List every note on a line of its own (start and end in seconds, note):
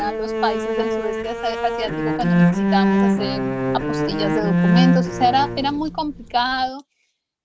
0.00 1.25 A3
1.25 1.88 A#3
1.89 2.21 D#3
2.22 2.53 F3
2.53 3.16 G3
3.16 3.80 C3
3.80 4.10 D3
4.10 4.42 D#3
4.42 5.05 F3
5.06 5.69 A#2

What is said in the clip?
a los países del sudeste asiático cuando necesitábamos hacer apostillas de documentos, o sea, era, era muy complicado